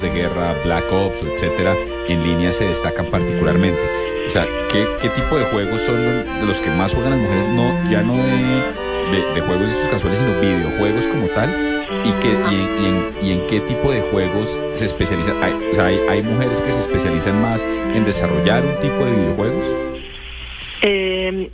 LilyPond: <<
  \new Staff \with { instrumentName = "violin" } { \time 4/4 \tempo 4 = 96 d''2 c''4 d''4~ | d''4 c''2 d''4 | e''4 f''4 g''4 a''4~ | a''4 g''8 f''8 ais''4 a''4 |
g''2 fis''4 e''4~ | e''4 d''2. | e''4 c''4 d''4 e''4~ | e''4 d''2 c''4 | }
  \new Staff \with { instrumentName = "violin" } { \time 4/4 ais'2 c''4 ais'4~ | ais'4 a'2 b'4 | c''4 a'4 c''2~ | c''4 b'8 c''8 d''4. c''8 |
b'4 a'2 b'4 | cis''4 a'2. | b'4 a'4 g'2 | c''2 b'4 g'4 | }
  \new Staff \with { instrumentName = "viola" } { \time 4/4 g'4 f'2.~ | f'1 | g'4 f'4 e'4 f'4~ | f'8 e'8 d'4 g'4 fis'4 |
g'4 e'4 d'4 g'8 fis'8 | e'4 fis'2. | e'2 d'4 c'8 d'8 | e'4 a'4 g'8 f'8 e'4 | }
  \new Staff \with { instrumentName = "cello" } { \time 4/4 g8 a8 ais4 a4 ais4~ | ais4 f4 f'8 dis'8 d'4 | c'4 d'4 c'8 ais8 a8 g8 | f4 g8 a8 b8 c'8 d'4 |
e'4 cis'4 d'4 g4 | a4 d2. | gis4 a4 b4 c'8 b8 | a8 g8 f4 g4 c4 | }
>>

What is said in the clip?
de guerra, Black Ops, etcétera, en línea se destacan particularmente. O sea, ¿qué, qué tipo de juegos son de los que más juegan las mujeres? No, ya no de, de, de juegos estos casuales, sino videojuegos como tal. ¿Y, qué, y, en, y, en, ¿Y en qué tipo de juegos se especializan? Hay, o sea, hay, hay mujeres que se especializan más en desarrollar un tipo de videojuegos? Eh,